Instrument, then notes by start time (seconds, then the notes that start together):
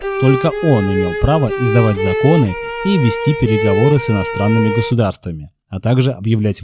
violin
0.01 G4
0.49 G#4
1.48 G4
1.96 A4
2.47 A#4
3.45 A4
3.94 A#4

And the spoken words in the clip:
Только он имел право издавать законы и вести переговоры с иностранными государствами, а также объявлять